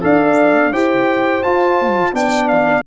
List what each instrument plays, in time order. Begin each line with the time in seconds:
0.00 tuba D4, trombone A4, horn D5, trumpet F5
0.71 tuba E4, trombone G4, horn C5, trumpet G5
1.42 trombone F4, tuba F4, trumpet A5
2.12 tuba B3, trombone D4, horn D5, trumpet G5
2.48 trumpet F5